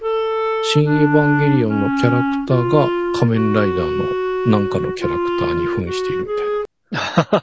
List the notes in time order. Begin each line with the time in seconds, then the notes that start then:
0.00 A4
0.82 D4
1.66 C#4
2.47 F4
3.33 F#4
4.98 F4
5.83 F#4
6.25 G#4